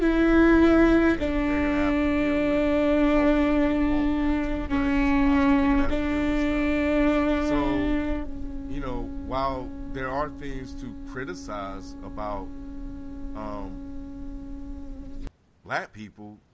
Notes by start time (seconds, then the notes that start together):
0.00 E4
1.19 D4
4.68 C#4
5.89 D4
8.24 C#4